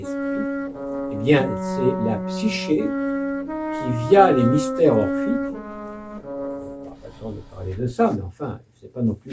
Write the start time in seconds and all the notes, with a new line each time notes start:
0.00 C#4
0.73 C#3
1.38 F#3
2.76 C#4
3.46 D#4
4.15 C4
4.83 C#4
5.51 G#3
6.21 C#3